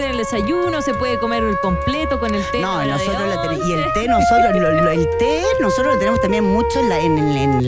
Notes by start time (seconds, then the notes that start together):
0.00 C#5
3.58 D#5
4.06 F5
4.48 D#5
4.94 A#4
5.42 C5
6.28 A#4
7.17 G#4